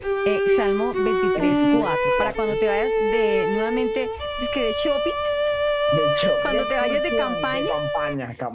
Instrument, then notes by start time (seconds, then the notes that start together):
violin
0.02 G4
0.93 F#4
1.39 D4
1.83 B4
2.34 A4
4.19 D5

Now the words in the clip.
eh, Salmo 23, 4. Para cuando te vayas de nuevamente, que de shopping. De hecho, Cuando te vayas de campaña, campaña, campaña.